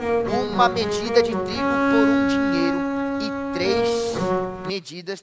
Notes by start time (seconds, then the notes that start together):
0.00 A#3
0.28 G#3
0.53 F#3
0.80 G#3
1.05 A#3
1.30 F#3
1.54 C#4
3.63 A#3
4.18 F#3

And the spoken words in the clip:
uma medida de trigo por um dinheiro e três medidas.